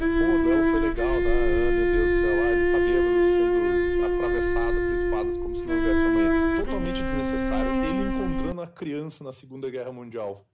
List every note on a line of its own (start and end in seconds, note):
0.00 0.95 E4
0.96 5.67 F4
5.67 6.62 E4
6.65 8.52 C4